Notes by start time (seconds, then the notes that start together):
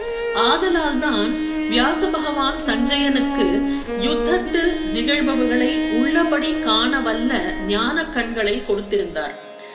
0.00 A#4
0.60 D#4
2.64 C#4
3.87 A#3
4.45 D#4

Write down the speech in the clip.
ஆதலால் தான் வியாச பகவான் சஞ்சயனுக்கு யுத்தத்தில் நிகழ்பவர்களை உள்ளபடி காண வல்ல ஞான கண்களை கொடுத்திருந்தார்.